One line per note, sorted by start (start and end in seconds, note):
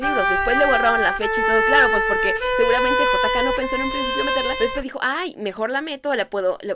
0.01 1.21 G4
1.21 2.40 A4
2.40 3.60 B4
3.60 4.80 C5